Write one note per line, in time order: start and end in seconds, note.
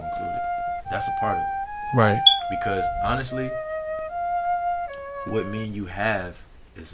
0.00 0.81 F5
0.84 1.64 G5
1.64 2.01 G#5
2.01 2.40 G5
2.40 3.21 F5
3.27 4.08 D#5
4.08 4.87 F5
4.87 5.68 C#5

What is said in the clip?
included. That's a part of it. right. Because honestly, what me and you have is